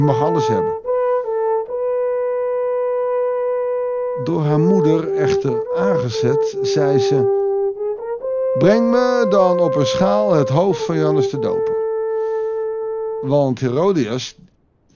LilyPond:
\new Staff \with { instrumentName = "horn" } { \time 4/4 \tempo 4 = 143 a'2 b'4 a'4 | b'1~ | b'2~ b'8 a'4. | g'4 a'8 b'4 a'4 g'8~ |
g'2~ g'8 gis'8 ais'8 c''8~ | c''1~ | c''4. ais'16 a'16 g'4 a'4~ | a'1 | }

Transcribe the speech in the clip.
mag alles hebben. Door haar moeder echter aangezet, zei ze... Breng me dan op een schaal het hoofd van Johannes de Doper. Want Herodias,